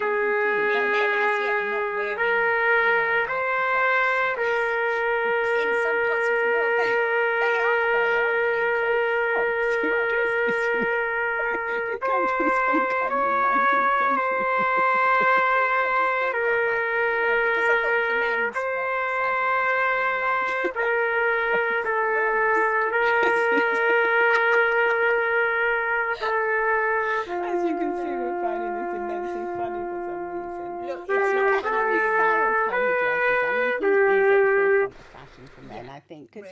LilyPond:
\new Staff \with { instrumentName = "trumpet" } { \time 4/4 \tempo 4 = 55 gis'2 ais'4 c''4 | ais'1~ | ais'2. c''4 | cis''4 c''2 ais'4~ |
ais'4 c''2 ais'4 | a'4 ais'2. | a'4 f'2.~ | f'8 g'8 a'4 b'4 g'4 | }